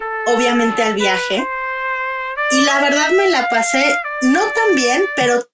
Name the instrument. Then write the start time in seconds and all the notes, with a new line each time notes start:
trumpet
0.00 A4
0.99 B4
1.37 C5
2.36 D5
2.68 E5
3.36 F5
4.04 D5